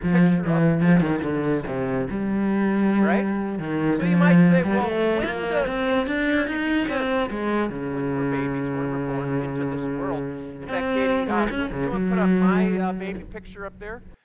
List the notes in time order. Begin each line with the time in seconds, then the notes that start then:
0.02 F3
0.44 E3
0.81 F3
1.00 D#3
1.23 D3
1.66 C3
2.10 G3
3.59 D#3
4.01 F3
4.63 G3
4.82 A3
5.24 A#3
5.66 C4
6.07 D4
6.47 D#4
6.88 C4
7.30 G#3
7.69 C#3
10.68 C4
11.27 G#3
11.50 C#4
11.71 C#3
11.91 F#3